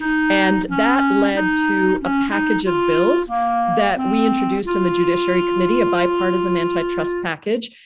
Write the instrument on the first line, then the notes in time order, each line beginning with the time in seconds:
clarinet
0.00 D#4
0.68 C#4
1.33 D#4
2.00 C#4
2.29 D#4
2.64 F4
3.27 A#3
3.95 C4
4.65 F4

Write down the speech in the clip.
And that led to a package of bills that we introduced in the Judiciary Committee, a bipartisan antitrust package